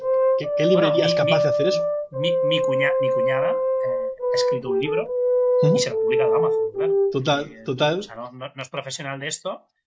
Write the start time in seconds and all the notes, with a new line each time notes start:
0.00 C5
0.43 D5
2.12 C5
4.19 B4
4.64 G4
4.84 A4
5.05 B4
5.89 A4
6.74 G4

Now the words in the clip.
¿qué, librería es capaz de hacer eso? Mi, mi, cuñada ha escrito un libro y se lo ha publicado a Amazon, claro. Total, total. O sea, no, no, es profesional de esto,